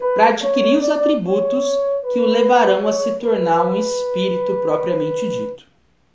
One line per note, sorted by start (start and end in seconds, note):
0.00 0.39 B4
0.40 0.80 C#5
0.80 1.20 D5
1.25 2.03 C#5
2.03 2.80 B4
2.80 3.20 C#5
3.21 5.60 B4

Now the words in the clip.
para adquirir os atributos que o levarão a se tornar um espírito propriamente dito.